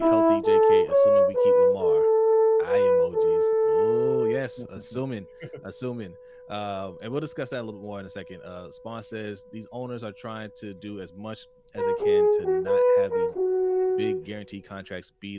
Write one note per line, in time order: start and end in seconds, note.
0.00 0.43 E4
0.43 0.88 A4
0.88 1.33 C#5
1.34 1.78 B4
1.79 2.67 A4
2.67 3.12 B4
3.13 4.44 A4
4.44 11.77 B4
11.77 11.99 A#4
12.00 12.43 G#4
12.43 12.66 F#4
12.66 13.10 B4
13.10 13.32 A#4
13.35 14.24 F#4